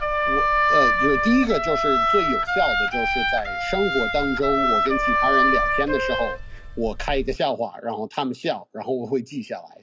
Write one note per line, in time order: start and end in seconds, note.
0.00 1.46 D5
1.49 2.46 E5
2.46 2.91 F5
2.91 3.40 G5
3.44 4.41 F5
4.41 4.89 E5
4.89 5.86 D5
5.87 6.36 C5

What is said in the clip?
我呃，就是第一个就是最有效的，就是在生活当中，我跟其他人聊天的时候，我开一个笑话，然后他们笑，然后我会记下来。